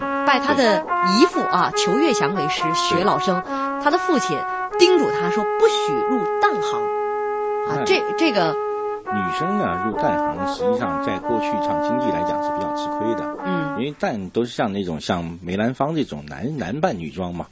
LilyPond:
\new Staff \with { instrumentName = "trombone" } { \time 4/4 \tempo 4 = 139 cis'4. dis'8 f'4 fis'4 | gis'4. fis'8 f'4 fis'4 | cis'4 fis'2 gis'4~ | gis'1~ |
gis'1~ | gis'4 fis'2 d'4 | cis'8 b8 cis'4 d'2~ | d'2. cis'4 | }